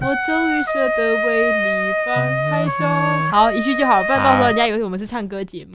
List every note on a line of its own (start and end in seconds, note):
0.00 0.66 F#5
0.66 2.65 D#5
2.65 3.32 C#5
3.33 4.66 D#5